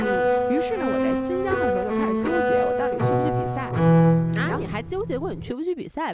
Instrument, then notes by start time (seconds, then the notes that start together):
double bass
0.00 B3
0.75 C4
1.52 B3
1.89 A3
2.27 B3
3.00 B2
3.76 E3